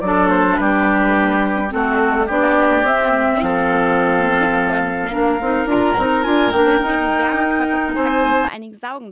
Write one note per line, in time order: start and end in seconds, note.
0.00 0.57 F#3
0.00 1.69 D4
0.00 0.60 A4
0.00 0.28 D5
0.29 0.55 C5
0.55 1.72 G3
0.55 1.73 G4
0.55 1.69 B4
1.69 2.28 A3
1.69 2.25 C4
1.69 2.26 F#4
1.69 2.28 A4
2.26 2.82 B3
2.26 2.86 D4
2.26 3.39 G4
2.26 2.86 D5
2.82 3.39 C4
2.82 5.11 C4
2.82 3.41 E5
3.41 5.11 F3
3.41 5.11 A4
3.41 5.68 F5
5.11 5.41 A#3
5.11 5.39 D4
5.11 7.94 A#4
5.41 5.65 C4
5.41 5.68 D#4
5.65 5.94 D4
5.65 5.96 F4
5.65 6.23 A#5
5.98 6.25 C4
5.98 6.23 D#4
6.23 6.52 D4
6.23 6.52 F4
6.23 6.51 G#5
6.51 6.81 A#3
6.51 6.80 D4
6.51 7.93 G5
6.80 8.48 D#4
6.80 7.94 D#4
7.93 8.48 C4
7.93 8.48 C5
7.93 8.48 G#5